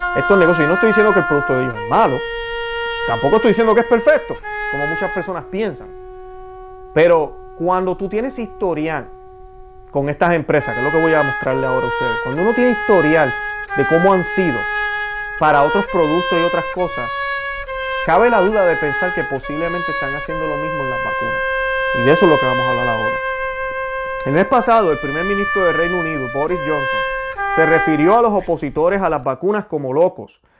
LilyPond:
\new Staff \with { instrumentName = "oboe" } { \time 4/4 \tempo 4 = 68 f'2 ais'2~ | ais'4 gis'4 fis'2~ | fis'1 | gis'4 ais'4 gis'4. g'8 |
gis'4. ais'8 c''4 cis''4 | c''8 ais'8 gis'4 cis''4 c''4~ | c''1 | d''2 c''4 g'4 | }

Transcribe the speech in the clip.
Esto es negocio. Y no estoy diciendo que el producto de ellos es malo. Tampoco estoy diciendo que es perfecto, como muchas personas piensan. Pero cuando tú tienes historial con estas empresas, que es lo que voy a mostrarle ahora a ustedes, cuando uno tiene historial de cómo han sido para otros productos y otras cosas, cabe la duda de pensar que posiblemente están haciendo lo mismo en las vacunas. Y de eso es lo que vamos a hablar ahora. El mes pasado, el primer ministro del Reino Unido, Boris Johnson, se refirió a los opositores a las vacunas como locos